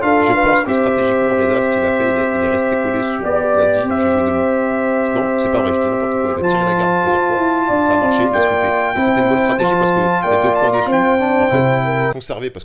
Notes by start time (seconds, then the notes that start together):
0.00 D4 F4 A4 F5
0.33 B4
0.65 C4 G4 C5 E5
3.22 B3 D5
3.83 C4 C5
3.89 E5
6.39 F3 F4 A5
7.05 F4
7.37 E4
7.66 D4 D5
8.01 C4
8.32 A#3 G5
8.94 C4 E4 C5
9.59 F3 F4 A5
10.22 A#3 D5 G5
10.54 A5
10.72 A#5
10.85 C4 C5
10.91 G5
11.19 D4
11.49 C3 E4
11.84 A#4